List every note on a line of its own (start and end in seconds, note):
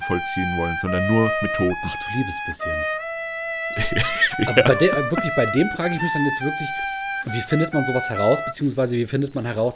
0.00 0.85 G5
0.85 1.69 D#5
1.69 2.55 G#5
2.59 2.99 D#5
2.99 4.27 E5
4.30 4.69 F#5
4.69 5.12 D5
5.14 5.56 E5
5.56 5.77 F#5
5.82 5.98 G5
5.98 6.40 A5
6.40 7.26 G5
7.27 7.49 F#5
7.49 7.71 E5
7.71 8.14 F#5
8.14 8.57 E5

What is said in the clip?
vollziehen wollen, sondern nur mit Toten. Ach du liebes bisschen. Also bei de, wirklich bei dem frage ich mich dann jetzt wirklich, wie findet man sowas heraus, beziehungsweise wie findet man heraus,